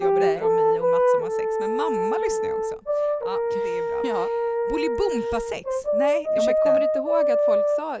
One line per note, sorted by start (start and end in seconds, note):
0.00 0.39 G4
0.40 0.80 A4
0.80 1.20 B4
1.20 2.81 A4
2.85 3.21 D5
3.21 5.62 A#4
5.64 5.84 C5
5.84 6.24 D5
6.24 7.05 D#5
7.05 7.84 D5